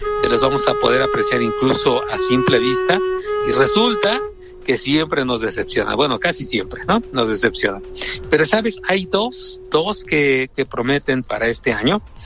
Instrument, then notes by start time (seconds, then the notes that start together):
clarinet
0.01 G#4
2.13 F#4
3.22 G#4
4.29 F#4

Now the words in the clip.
que los vamos a poder apreciar incluso a simple vista y resulta que siempre nos decepciona, bueno, casi siempre, ¿no? Nos decepciona. Pero sabes, hay dos, dos que, que prometen para este año.